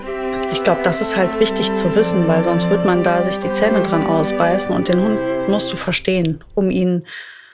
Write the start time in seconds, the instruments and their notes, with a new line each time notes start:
0.00 viola C4, cello C4, violin G4 E5
0.50 cello B3
0.97 cello A3, violin A4
1.46 cello G3
1.97 cello F3, violin D5
2.91 cello G3, violin G4
3.41 viola B3, violin C5
3.66 viola A3
3.88 viola B3, violin D5
4.86 cello C3, viola E4, violin C5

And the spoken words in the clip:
ich glaube, das ist halt wichtig zu wissen, weil sonst wird man da sich die Zähne dran ausbeißen und den Hund musst du verstehen, um ihn